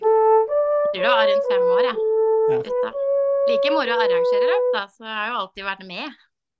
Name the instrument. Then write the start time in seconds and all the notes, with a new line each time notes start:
horn
0.01 A4
0.48 D5
0.96 C#5
1.44 B4
1.93 A4
2.66 B4
2.91 C#5
3.84 B4